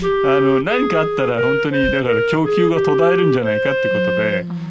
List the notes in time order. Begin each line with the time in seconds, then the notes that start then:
0.01 G4
0.65 G#4
1.34 A#4
1.70 C5
2.05 A#4
2.42 G#4
2.73 G4
3.41 C5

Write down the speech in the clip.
あの何かあったら本当にだから供給が途絶えるんじゃないかってことで、うん、ま